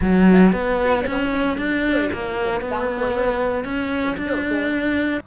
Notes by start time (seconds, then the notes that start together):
0.01 F#3
0.52 B3
1.06 C#4
1.57 D4
2.12 A#3
2.61 B3
3.64 C#4
4.17 D4